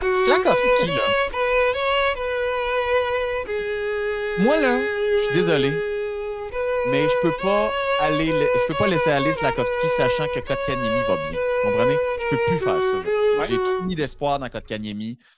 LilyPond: \new Staff \with { instrumentName = "violin" } { \time 4/4 \tempo 4 = 138 fis'4 b'4 cis''4 b'4 | cis''4 b'2. | gis'1~ | gis'2. b'4~ |
b'4 cis''2 b'4 | cis''8 b'8 cis''8 ais'8 b'2 | cis''2 b'2 | ais'4 fis'4 gis'4 fis'4 | }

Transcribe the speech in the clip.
Slavkovski, là. Moi, là, je suis désolé, mais je peux pas aller, je peux pas laisser aller Slavkovski sachant que Kotkaniemi va bien. Comprenez? Je peux plus faire ça. J'ai trop mis d'espoir dans Kotkaniemi,